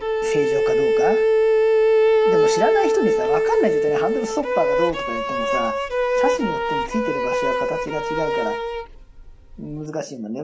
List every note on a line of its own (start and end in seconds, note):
0.00 4.43 A4
4.43 4.92 B4
4.93 5.90 C#5
5.90 6.39 B4
6.39 6.88 A#4
6.89 7.87 B4
7.88 8.86 A#4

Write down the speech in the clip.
正常かどうかでも知らない人にさ、わかんない状態にハンドルストッパーがどうとか言ってもさ、車種によってもついてる場所や形が違うから、難しいもんね。